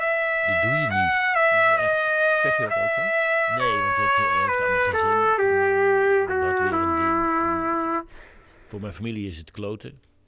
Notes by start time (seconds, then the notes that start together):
0.00 E5
0.90 F#5
1.35 E5
1.77 D#5
2.69 E5
3.59 C#5
4.47 B4
4.93 A4
5.38 G4
6.28 F#4
6.72 E4